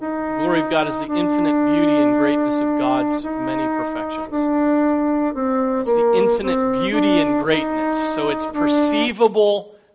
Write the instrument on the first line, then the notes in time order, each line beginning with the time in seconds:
bassoon
0.00 D#4
1.07 D4
3.22 D#4
4.30 D4
5.34 C4
5.85 A#3
6.42 C4
6.91 D4
7.49 D#4
8.53 D4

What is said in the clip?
The glory of God is the infinite beauty and greatness of God's many perfections. It's the infinite beauty and greatness. So it's perceivable